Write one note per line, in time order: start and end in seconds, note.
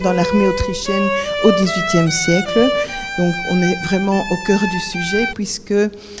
0.00 0.82 B4
0.84 1.24 C#5
1.24 1.65 D5
1.65 2.06 E5
2.06 2.45 F#5
2.45 2.86 D5
2.87 4.10 G5
4.10 4.92 A5
4.93 5.33 G5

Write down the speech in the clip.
dans l'armée autrichienne au XVIIIe siècle. Donc on est vraiment au cœur du sujet puisque